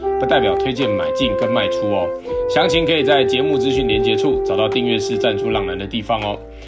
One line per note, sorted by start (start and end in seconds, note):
0.01 0.75 G4
0.76 2.24 C5
2.25 2.97 B4
2.97 5.91 G4